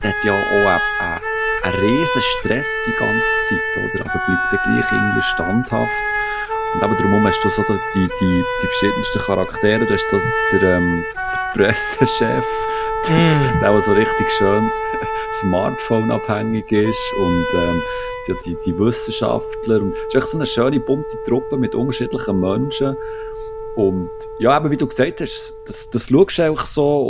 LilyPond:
\new Staff \with { instrumentName = "oboe" } { \time 4/4 \tempo 4 = 74 gis'4. a'8 b'4 a'4~ | a'4 fis'2 gis'4 | a'2 b'4.~ b'16 a'16~ | a'4.~ a'16 fis'8 gis'8 a'4~ a'16~ |
a'1~ | a'8. b'2 a'4~ a'16~ | a'1~ | a'1 | }